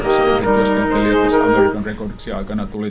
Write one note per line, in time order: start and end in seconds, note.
0.00 0.44 D#3
0.00 0.43 A#3
0.00 0.42 G4
0.00 0.42 D#5
0.42 0.87 G3
0.42 1.74 D#4
0.42 0.85 A#4
0.42 1.07 A#4
0.89 1.29 G#3
0.89 1.31 C5
1.07 1.50 G#4
1.29 1.73 D#3
1.29 1.75 A#4
1.52 1.74 G4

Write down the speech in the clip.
kanssa Rubin työskenteli, ja tässä American Recordsin aikana tuli